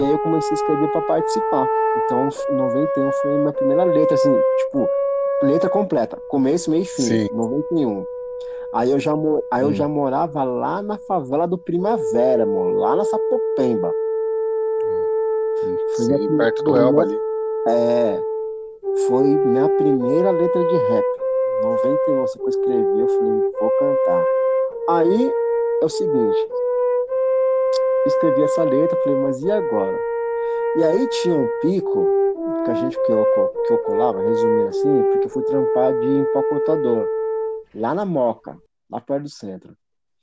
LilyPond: \new Staff \with { instrumentName = "horn" } { \time 4/4 \tempo 4 = 51 gis'4 a'4 cis''4 c''4 | cis''4 b'2.~ | b'2 a'2~ | a'1 |
g'4 b'4 c''4 g'4 | c''4 ais'4 a'8 b'8 c''4~ | c''4 ais'2 g'8 e'8 | c''8 ais'16 a'16 ais'8 g'8 a'2 | }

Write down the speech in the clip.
e aí eu comecei a escrever para participar. Então, em 91 foi minha primeira letra, assim, tipo, letra completa, começo, meio e fim, Sim. 91. Aí eu já, aí eu hum. já morava lá na favela do Primavera, mano, lá na Sapopemba. Foi Sim, minha, perto do Elba ali. É, foi minha primeira letra de rap. 91, assim que eu escrevi, eu falei, vou cantar. Aí é o seguinte, escrevi essa letra, falei, mas e agora? E aí tinha um pico que a gente que eu, que eu colava, resumindo assim, porque eu fui trampar de empacotador, lá na Moca, lá perto do centro.